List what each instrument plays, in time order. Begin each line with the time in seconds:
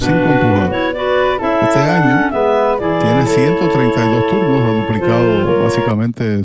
0.00 tuba B2, clarinet D4 B4, flute F#4
0.46 tuba B3
0.70 clarinet E4 C#5
0.93 clarinet F#4 D5, flute B4
1.38 tuba C#4, clarinet E4 E5, flute A4
1.84 tuba D4, clarinet D4 F#5
2.09 clarinet C#4
2.30 tuba G#3, clarinet B3 E5, flute B4
2.77 tuba E3, clarinet E4 D5, flute G#4
3.25 tuba A3, flute A4, clarinet C#5
4.98 tuba F3, clarinet F4 C5
5.44 tuba A#3, flute A#4, clarinet C#5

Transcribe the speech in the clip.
cinco empujadas. Este año tiene 132 turnos, ha duplicado básicamente